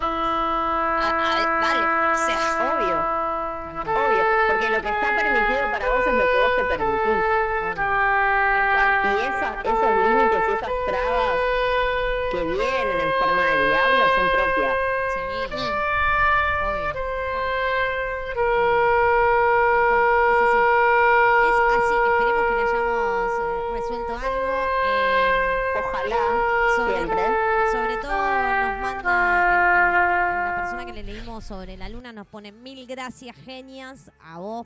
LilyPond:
\new Staff \with { instrumentName = "oboe" } { \time 4/4 \tempo 4 = 62 e'1 | a'4 gis'4 b'4 a'4 | g'2 a'4 b'4~ | b'4 c''2. |
d''4. c''4. ais'4~ | ais'1~ | ais'4 c''2 ais'4 | a'4 g'4 f'2 | }